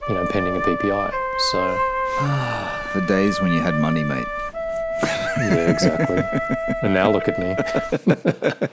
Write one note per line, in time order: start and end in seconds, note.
0.01 1.11 D5
1.11 2.24 C5
2.24 4.51 D5
4.52 7.92 E5